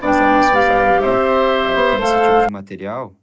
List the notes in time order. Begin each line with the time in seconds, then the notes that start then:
0.00 B3 D4 D5 G5
0.53 G4 F5
1.00 C4 C5 E5
1.74 B3
1.97 A3 A4 F5